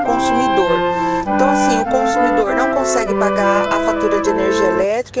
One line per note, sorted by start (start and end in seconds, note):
0.00 0.60 C3
0.00 0.65 E4
0.00 1.24 C5
0.00 0.64 G5
0.64 1.24 F3
0.64 0.94 F4
0.64 1.24 A5
0.94 1.24 E4
1.24 1.84 G3
1.24 1.83 D4
1.24 1.85 B4
1.24 1.84 G5
1.83 2.13 A3
1.83 2.13 C4
1.83 2.44 A4
1.83 2.44 F5
2.13 2.43 B3
2.13 2.43 D4
2.44 3.05 C4
2.44 2.76 E4
2.44 2.74 G4
2.44 3.05 E5
2.74 3.05 F#4
2.74 3.04 A4
3.05 3.64 G3
3.05 3.35 G4
3.05 4.24 B4
3.05 3.65 D5
3.38 3.66 F4
3.64 4.24 G#3
3.64 4.84 E4
3.64 3.95 E5
3.95 4.23 D5
4.23 4.84 A3
4.23 4.84 A4
4.23 4.83 C5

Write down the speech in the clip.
consumidor. Então, assim, o consumidor não consegue pagar a fatura de energia elétrica,